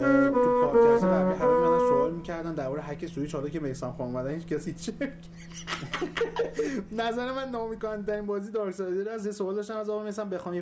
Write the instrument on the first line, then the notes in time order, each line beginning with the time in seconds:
bassoon
0.00 C#4
0.32 B3
0.72 A#3
1.00 F#3
1.39 B3
2.06 E3